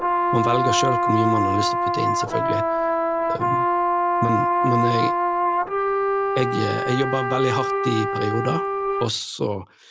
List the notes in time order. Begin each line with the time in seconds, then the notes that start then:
0.00 F4
2.30 E4
3.40 F4
5.67 G4